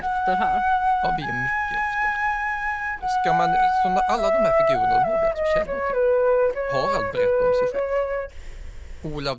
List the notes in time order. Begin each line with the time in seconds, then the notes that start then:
0.00 F#5
1.20 G#5
2.99 F#5
4.17 E5
4.74 F#5
5.03 E5
5.34 D#5
5.66 C#5
5.93 B4
6.54 C#5
7.14 B4
7.71 C#5